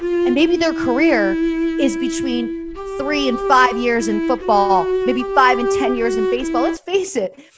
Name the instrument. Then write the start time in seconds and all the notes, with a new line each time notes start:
viola
0.00 F4
0.37 E4
2.75 G4
3.98 E4
4.40 F#4
5.19 G4
5.96 F#4
6.40 E4